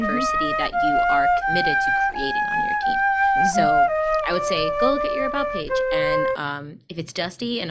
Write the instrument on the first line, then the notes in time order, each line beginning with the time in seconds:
flute
0.00 D#5
0.71 F5
1.41 G5
2.13 G#5
2.81 G5
3.53 F5
3.88 D#5
4.21 D5
5.69 C5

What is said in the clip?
diversity mm-hmm. that you are committed to creating on your team mm-hmm. so i would say go look at your about page and um, if it's dusty and